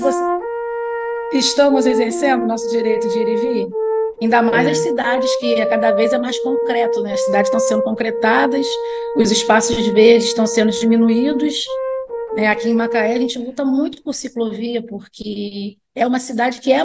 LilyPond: \new Staff \with { instrumentName = "horn" } { \time 4/4 \tempo 4 = 144 f'4 ais'2. | a'4 f'4 ais'2~ | ais'4 a'4 ais'2 | c''4 d''2 ais'4~ |
ais'4 c''2 ais'4~ | ais'1~ | ais'1 | c''4 ais'8 a'8 ais'2 | }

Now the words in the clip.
Você... Estamos exercendo o nosso direito de ir e vir? Ainda mais é. as cidades, que cada vez é mais concreto, né? As cidades estão sendo concretadas, os espaços verdes estão sendo diminuídos, né? Aqui em Macaé, a gente luta muito por ciclovia, porque é uma cidade que é